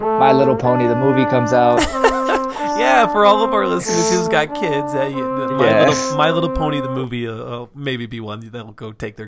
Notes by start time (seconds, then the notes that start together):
0.00 A3
0.64 D4
1.90 C4
2.57 D4
3.20 C4
3.83 A3
4.47 D4
5.11 C4